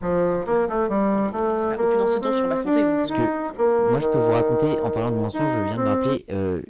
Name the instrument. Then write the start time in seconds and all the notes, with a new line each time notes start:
bassoon
0.01 F3
0.46 A#3
0.69 A3
0.88 G3
1.32 A3
1.76 A#3
2.21 C4
2.64 D4
3.08 D#4
3.57 A#3
3.98 D#3
5.33 D#4
5.76 C4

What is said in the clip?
un peu. Non mais ça n'a aucune incidence sur ma santé donc. Parce euh, que moi, je peux vous raconter, en parlant de mensonges, je viens de me rappeler euh,